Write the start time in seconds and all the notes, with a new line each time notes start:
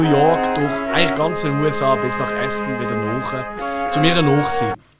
0.00 C4 D#4 G#4 F#5
0.62 C#4 E4 E5
0.86 F#4 A#4
1.15 G#3 G#4 C5 D#5
3.57 C#4 C#5 F5
3.89 C4
4.15 A#3 A#4 F#5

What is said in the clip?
York durch eigentlich den USA bis nach Aspen wieder nach, zu ihrer Nachsehen.